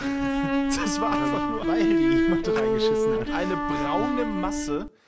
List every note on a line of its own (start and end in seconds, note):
0.01 0.79 C#4
0.79 1.60 D4
1.63 2.44 E4
2.44 3.25 A3
3.26 4.88 D4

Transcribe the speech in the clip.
Das war einfach nur weil die jemand reingeschissen hat. eine braune Masse,